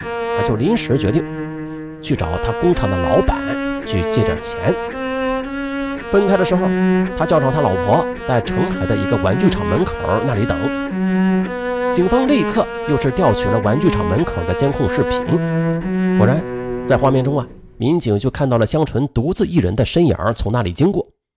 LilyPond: \new Staff \with { instrumentName = "cello" } { \time 4/4 \tempo 4 = 110 ais4 dis2. | ais4 c'4 cis'4 a4 | ais4 c'4 cis'4 ais4 | fis4 b2 ais8 fis8 |
cis'4 fis8 gis8 ais4 cis'4 | fis4 b4 ais8 gis8 ais4 | b4 gis4 ais4 b4 | e4 fis4 b,2 | }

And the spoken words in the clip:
啊，就临时决定去找他工厂的老板。去借点钱。分开的时候，他叫上他老婆，在澄海的一个玩具厂门口那里等。警方立刻又是调取了玩具厂门口的监控视频，果然在画面中啊，民警就看到了香纯独自一人的身影从那里经过，